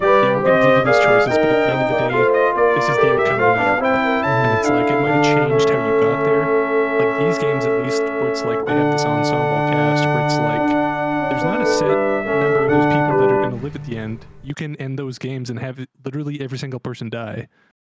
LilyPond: <<
  \new Staff \with { instrumentName = "trumpet" } { \time 4/4 \tempo 4 = 142 d''4 dis''4 f''4 g''4~ | g''4 f''8 dis''8 d''4. e''8 | f''4 g''4 a''4 f''4~ | f''4 e''2.~ |
e''1~ | e''8 fis''2.~ fis''8~ | fis''1 | e''2 fis''4 b'4 | }
  \new Staff \with { instrumentName = "horn" } { \time 4/4 b'4 c''4 d''4 dis''4~ | dis''8 d''8 c''4 ais'2 | c''8 d''8 c''8 ais'8 a'2~ | a'1~ |
a'1~ | a'1~ | a'2. b'4~ | b'4 a'2 g'4 | }
  \new Staff \with { instrumentName = "trombone" } { \time 4/4 g'2 gis'4 ais'4 | dis'4 f'2 g'4 | f'8 d'8 e'2. | d'4 cis'2.~ |
cis'1~ | cis'8 d'2.~ d'8~ | d'1~ | d'4 cis'4 d'2 | }
  \new Staff \with { instrumentName = "tuba" } { \time 4/4 g4 c'4 ais8 gis8 dis'8 d'8 | c'8 ais8 a4 ais4 a8 g8 | a8 b8 c'4 cis'4 d'4 | d4 a2.~ |
a1~ | a8 d2.~ d8~ | d4 d'4. cis'8 b8 a8 | g4 a4 d4 g4 | }
>>